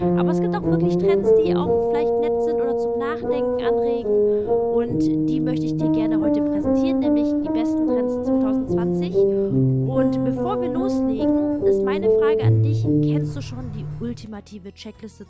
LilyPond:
\new Staff \with { instrumentName = "tuba" } { \time 4/4 \tempo 4 = 145 f4. e8 f8 g8 a8 f8 | ais2.~ ais8. b16~ | b8. ais4 gis4 ais4 dis16~ | dis2 dis'4 d'4 |
c'4 d'4 dis'4 b4 | c'4 f4 g4 c4 | c'4 b4 c'4 d'4 | g4 a4 a,4 d4 | }